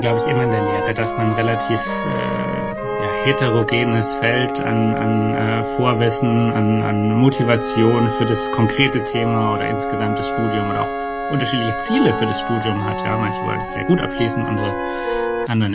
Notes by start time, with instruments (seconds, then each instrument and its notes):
0.00 bassoon A#3, saxophone C#4, oboe A#4, flute F#5
0.48 saxophone D#4, oboe C5
0.93 bassoon G#3, saxophone F4, oboe C#5, flute F5
1.40 saxophone C#4
1.84 bassoon G3, saxophone A#4, flute D#5
2.75 bassoon G#3, saxophone G#4, oboe C5
3.65 bassoon C#4, oboe C#5, flute F5
7.28 bassoon C4, oboe D#5, flute G#5
9.12 bassoon C#4, oboe C#5, flute F5
11.84 bassoon A3, saxophone C#4, flute F#5
12.29 bassoon G#3
12.74 bassoon F#3, saxophone F#4, flute A5
13.66 bassoon C#4, flute G#5
14.11 saxophone F4
14.56 oboe B4
15.03 bassoon A#3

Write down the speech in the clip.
glaube ich, immer in der Lehre, dass man relativ äh, ja, heterogenes Feld an, an äh, Vorwissen, an, an Motivation für das konkrete Thema oder insgesamt das Studium oder auch unterschiedliche Ziele für das Studium hat. Ja, manche wollen es sehr gut abschließen, andere anderen